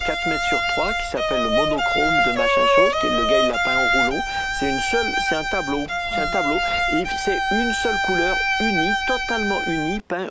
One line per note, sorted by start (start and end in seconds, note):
0.00 1.15 F5
1.16 1.75 D#5
1.78 2.36 F5
2.36 2.93 C#5
2.93 3.51 D#5
3.53 4.10 F5
4.10 5.87 G5
5.88 7.04 F5
7.04 9.98 G5